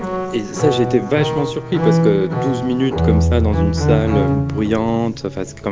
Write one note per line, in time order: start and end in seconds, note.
0.00 0.58 F#3
0.59 1.18 B2
1.18 1.76 D#3
1.77 2.33 E3
2.33 2.91 B2
2.93 3.51 E2
3.51 3.79 E3
3.79 4.08 D3
4.08 4.66 C#3